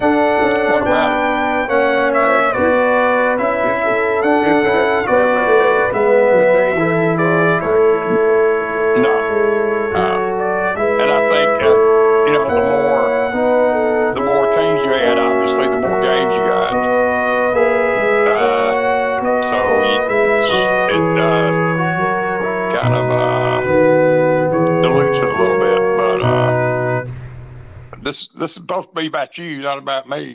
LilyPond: <<
  \new Staff \with { instrumentName = "trumpet" } { \time 4/4 \tempo 4 = 71 fis''4 g''4 fis''8 e''8 d''4 | e''4 fis''4 d''4 e''4~ | e''8 d''8 cis''2.~ | cis''16 d''8 e''4 cis''4 fis''4~ fis''16~ |
fis''8. e''2. dis''16~ | dis''8. e''4 fis''4 dis''4 e''16~ | e''16 dis''8 cis''2~ cis''16 b'4~ | b'4 cis''2 b'4 | }
  \new Staff \with { instrumentName = "horn" } { \time 4/4 a'4 b'4 cis''4 b'4~ | b'8 a'4. b'2 | a'8 gis'8 a'2.~ | a'8. b'4 a'4 cis''4 b'16~ |
b'16 a'8 gis'4 fis'4 ais'4 b'16~ | b'4.~ b'16 cis''4 b'4~ b'16~ | b'2 ais'4 fis'4~ | fis'4 gis'4 fis'2 | }
  \new Staff \with { instrumentName = "trombone" } { \time 4/4 d'2 cis'4 fis'4 | e'4 d'8 e'8 fis'4 b4 | e'2.~ e'8. fis'16~ | fis'8. e'2. dis'16~ |
dis'8. e'4 cis'4 fis'4~ fis'16~ | fis'8. gis'4 fis'2 e'16~ | e'16 fis'8 gis'4 fis'8. e'8 dis'4 | b2 ais4 dis'4 | }
  \new Staff \with { instrumentName = "tuba" } { \time 4/4 d'8 cis'8 b4 ais4 b4 | cis'4 d'8 cis'8 b8 a8 gis8 fis8 | e4 a2 gis8. fis16~ | fis8. gis4 a4 ais4 b16~ |
b8. cis'4 ais4 fis4 b16~ | b8. ais8 gis8 ais4 b8 ais8 gis16~ | gis16 fis8 e4~ e16 fis4 b,4 | dis4 e8 cis8 fis4 b,4 | }
>>